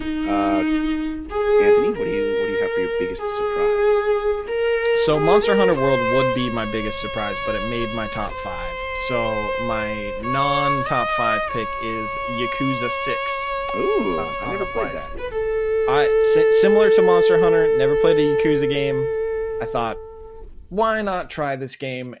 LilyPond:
\new Staff \with { instrumentName = "viola" } { \time 4/4 \tempo 4 = 94 dis'2 gis'4 ais'4~ | ais'4 gis'2 ais'4 | gis'8 ais'8 c''4 cis''2~ | cis''4 c''2. |
cis''4 dis''4 cis''2~ | cis''2.~ cis''8. b'16 | a'1~ | a'1 | }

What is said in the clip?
Uh, Anthony, what do you what do you have for your biggest surprise? So Monster Hunter World would be my biggest surprise, but it made my top five. So my non top five pick is Yakuza Six. Ooh, Uh, I never played Life. that. I si- similar to Monster Hunter, never played a Yakuza game. I thought, why not try this game?